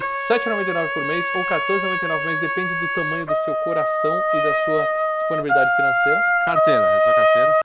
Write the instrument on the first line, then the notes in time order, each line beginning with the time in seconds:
trumpet
0.00 C#5
3.27 D#5
5.48 F5
6.55 D#5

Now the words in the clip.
7,99 por mês ou R$ 14,99 por mês, depende do tamanho do seu coração e da sua disponibilidade financeira. Carteira, é sua carteira.